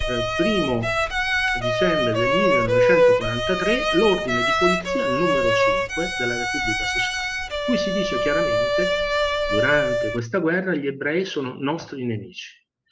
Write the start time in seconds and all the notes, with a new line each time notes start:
0.00 D#5
0.82 E5
1.10 F#5
1.61 D#5
2.14 C#5
2.67 B4
3.20 D#5
4.27 E5
4.84 C#5
5.89 F#5
7.50 D5